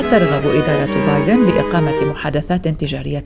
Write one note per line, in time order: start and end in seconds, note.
0.00 0.20 G#3
0.00 0.21 B3
0.00 0.43 G#4
0.00 0.40 E5
0.20 0.42 A#3
0.20 0.43 C#4
0.40 0.85 B3
0.40 2.16 D#4
0.40 0.65 F#4
0.40 0.83 D#5
0.66 0.87 G#4
0.85 1.28 G3
0.85 1.27 A#4
0.85 1.30 C#5
1.27 1.71 G#3
1.27 1.91 G#4
1.27 1.74 B4
1.73 2.16 D#3
1.73 2.17 A#4
1.94 2.16 G4